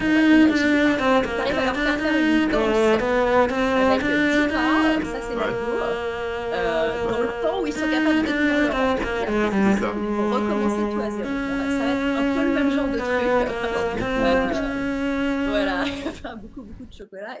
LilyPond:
\new Staff \with { instrumentName = "cello" } { \time 4/4 \tempo 4 = 120 dis'4 d'4 c'8 ais8 c'8 d'8 | dis'4 a4 b4 c'4 | d'4 dis'4 ais2~ | ais2.~ ais8 dis'8~ |
dis'8 d'4 c'8 ais8 gis8 g8 gis8~ | gis2~ gis8 cis'4.~ | cis'2 b4 ais4 | c'4 cis'2. | }